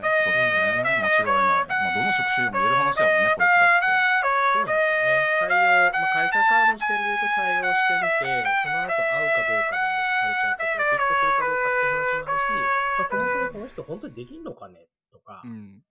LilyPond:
\new Staff \with { instrumentName = "trumpet" } { \time 4/4 \tempo 4 = 142 dis''2 e''8 dis''8 cis''4 | fis''2 cis''4 dis''4 | f''4 fis''4 cis''4 dis''4~ | dis''4 f''4 fis''4 a''4 |
gis''2 fis''4 e''8 fis''8 | g''8 fis''8 e''2 fis''4~ | fis''4 e''8 d''8 cis''4 b'4~ | b'4 cis''2 b'4 | }